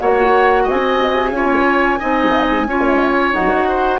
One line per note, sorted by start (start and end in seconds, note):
0.00 0.67 A#3
0.00 1.33 F#4
0.00 0.63 C#5
0.00 0.67 F#5
0.63 1.31 C4
0.63 1.29 D#5
0.63 3.33 G#5
1.31 1.97 C#4
1.31 1.99 F4
1.31 1.99 C#5
1.99 2.65 C4
1.99 2.65 D#4
1.99 2.66 D#5
2.65 3.32 C#4
2.65 3.35 F4
2.65 3.68 C#5
3.32 3.98 D#4
3.32 3.98 F#4
3.32 3.98 F#5
3.68 3.98 C5